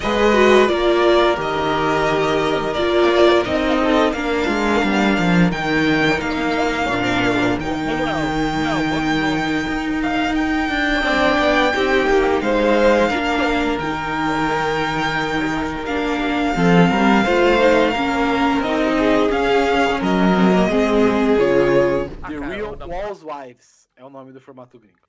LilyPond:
<<
  \new Staff \with { instrumentName = "violin" } { \time 4/4 \tempo 4 = 87 dis''4 d''4 dis''2 | d''4 dis''4 f''2 | g''4 f''2 g''4~ | g''2~ g''8 f''8 g''4~ |
g''2 f''2 | g''2. f''4~ | f''2. dis''4 | f''4 dis''2 cis''4 | }
  \new Staff \with { instrumentName = "violin" } { \time 4/4 b'4 ais'2.~ | ais'4. a'8 ais'2~ | ais'1~ | ais'1 |
d''4 g'4 c''4 ais'4~ | ais'1 | a'8 ais'8 c''4 ais'4. gis'8~ | gis'4 ais'4 gis'2 | }
  \new Staff \with { instrumentName = "viola" } { \time 4/4 gis'8 fis'8 f'4 g'2 | f'4 dis'4 d'2 | dis'2 d'4 dis'4~ | dis'1 |
d'4 dis'2 d'4 | dis'2. d'4 | c'4 f'8 dis'8 cis'4 dis'4 | cis'4. c'16 ais16 c'4 f'4 | }
  \new Staff \with { instrumentName = "cello" } { \time 4/4 gis4 ais4 dis2 | ais4 c'4 ais8 gis8 g8 f8 | dis4 ais4 ais,4 dis4~ | dis2 dis'4. d'8 |
c'8 b8 c'8 ais8 gis4 ais4 | dis2. ais4 | f8 g8 a4 ais4 c'4 | cis'4 fis4 gis4 cis4 | }
>>